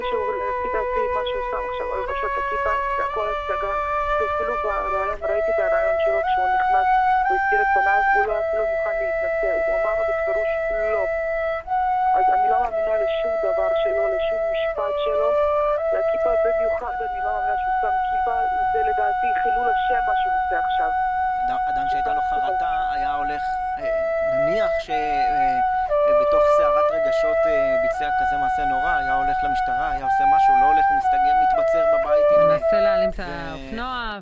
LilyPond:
\new Staff \with { instrumentName = "flute" } { \time 4/4 \tempo 4 = 58 b'2 cis''4 d''4~ | d''4 e''4 fis''4 g''4 | e''2.~ e''16 fis''8.~ | fis''16 e''2 d''4 e''8.~ |
e''16 fis''2.~ fis''8.~ | fis''2. e''4 | fis''4 d''4 e''4 fis''4~ | fis''4 g''4 fis''8 e''8 d''8 e''8 | }